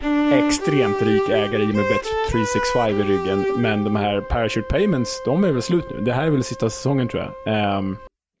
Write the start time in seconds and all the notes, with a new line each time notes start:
0.02 D4
0.59 G4
1.74 C5
2.03 A4
2.31 B4
2.90 G4
4.05 C5